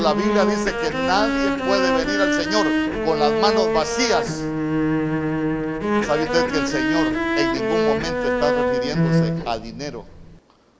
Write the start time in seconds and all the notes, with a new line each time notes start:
0.00 G#3
0.69 A#3
0.92 C4
1.14 C#4
1.58 C4
2.04 D4
2.44 D#4
2.94 A3
3.81 A#3
4.27 D#3
5.81 G#3
6.04 A#3
6.26 B3
6.49 C#4
6.70 D#4
7.14 E4
7.56 A3
8.02 B3
8.94 E3